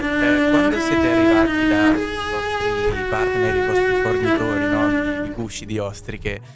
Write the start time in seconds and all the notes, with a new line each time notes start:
0.00 D4
0.73 E4
1.46 D#4
1.94 G#4
2.92 F#4
4.24 E4
4.36 D4